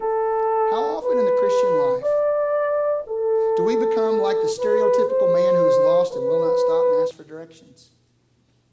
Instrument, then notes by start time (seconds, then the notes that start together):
horn
0.00 A4
1.02 B4
2.02 D5
3.06 A4
4.58 B4
5.08 C5
6.10 B4